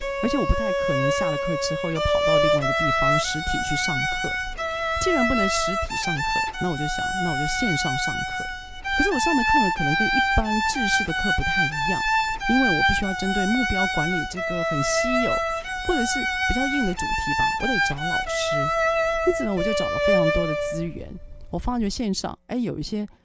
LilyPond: \new Staff \with { instrumentName = "violin" } { \time 4/4 \tempo 4 = 92 cis''2. d''4 | e''4 fis''2 e''4~ | e''4 a''16 g''16 a''8 fis''2~ | fis''4. g''8 a''4 g''4 |
a''8 g''8 fis''8 g''8 a''4 g''4 | fis''2 e''2 | fis''2 a''4 g''8 fis''8 | e''2 d''2 | }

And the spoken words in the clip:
而且我不太可能下了课之后又跑到另外一个地方实体去上课。既然不能实体上课，那我就想，那我就线上上课。可是我上的课呢，可能跟一般制式的课不太一样。因为我必须要针对目标管理这个很稀有或者是比较硬的主题吧，我得找老师。因此呢，我就找了非常多的资源。我发觉线上哎有一些